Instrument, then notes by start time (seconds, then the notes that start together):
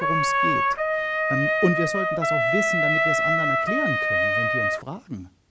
trumpet
0.00 C#5
0.77 D#5
2.20 E5
3.66 D#5